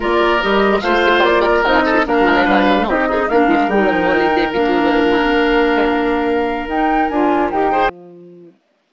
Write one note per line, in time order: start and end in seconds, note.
0.00 0.43 A#3
0.00 0.39 F4
0.00 0.82 A#4
0.00 0.42 D5
0.41 0.81 G3
0.41 0.82 G4
0.41 0.81 D#5
0.81 1.21 A3
0.81 1.64 F4
0.81 1.43 C5
0.81 1.22 F5
1.21 1.62 A#3
1.21 1.64 D5
1.43 1.84 A#4
1.64 2.06 C4
1.64 2.05 D#4
1.64 2.06 D#5
1.85 2.05 A4
2.05 2.26 A#3
2.05 2.87 D4
2.05 2.45 A#4
2.05 2.88 F5
2.26 2.46 G#3
2.45 2.86 G3
2.45 2.86 B4
2.86 3.27 C4
2.86 3.09 D#4
2.86 3.08 G4
2.86 3.29 D#5
3.08 3.28 D#4
3.08 3.29 G#4
3.29 3.48 A#3
3.29 3.71 D4
3.29 7.71 A#4
3.29 3.69 F5
3.48 3.68 G#3
3.68 3.88 G3
3.68 4.53 D#4
3.68 4.51 G5
3.91 4.10 F3
4.10 4.51 D#3
4.53 6.67 A#3
4.53 6.69 D4
4.53 6.69 F5
6.67 7.08 D#4
6.67 7.12 D#4
6.67 7.08 G5
7.08 7.51 D4
7.08 7.52 F4
7.08 7.49 G#5
7.50 7.89 D#4
7.50 7.71 G4
7.50 7.89 G5
7.71 7.89 G#4
7.71 7.89 C5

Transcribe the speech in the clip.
מתוכי. כמו שסיפרת בהתחלה, שיש לך מלא רעיונות, אז הם יוכלו לבוא לידי ביטוי ביומן. כן. אמ,